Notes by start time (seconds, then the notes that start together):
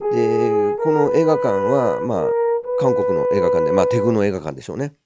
0.00 G#4
0.78 A#4
1.04 B4
2.10 A#4
2.63 B4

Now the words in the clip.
でこの映画館は、まあ、韓国の映画館で、まあ、テグの映画館でしょうね。